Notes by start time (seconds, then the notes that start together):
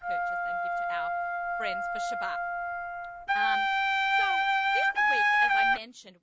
0.00 F5
3.28 G5
4.94 G#5
5.49 G5